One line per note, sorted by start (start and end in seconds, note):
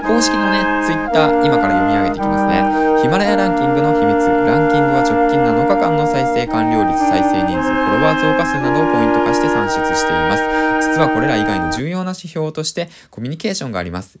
0.00 1.09 G#3
0.00 1.08 D#4
0.00 1.09 C5
0.00 1.06 G#5
1.06 1.62 A#3
1.06 2.17 D4
1.06 7.52 A#4
1.06 2.13 F5
1.62 2.15 G#3
2.16 2.70 G3
2.16 3.22 D#4
2.16 3.23 G5
2.70 3.24 D#3
3.22 6.46 A#3
3.22 6.44 D4
3.22 6.44 F5
6.45 8.59 D#4
6.45 6.98 D#4
6.45 7.52 G5
6.98 7.51 D4
7.52 8.57 C4
7.52 8.59 C5
7.52 9.65 G#5
8.57 9.64 D4
8.57 9.67 F4
8.57 11.80 A#4
9.64 11.78 D#4
9.64 11.80 D#4
9.64 11.80 G5